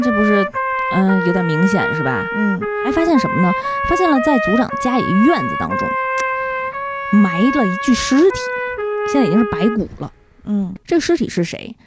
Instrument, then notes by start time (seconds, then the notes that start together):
trumpet
0.00 D5
0.54 C5
1.07 A#4
2.60 G#4
3.13 C5
3.62 C#5
4.14 D#5
4.69 C#5
5.69 C5
6.72 C#5
8.29 B4
8.77 G#4